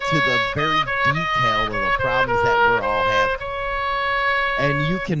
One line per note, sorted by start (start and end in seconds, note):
0.00 0.56 C#5
0.57 0.85 D#5
0.85 1.13 C#5
1.13 1.70 D#5
1.72 1.98 C#5
1.98 2.27 C5
2.27 2.81 A#4
2.81 3.38 C5
3.39 5.09 C#5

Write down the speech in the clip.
to the very detail of the problems that we're all having. Mhm. And you can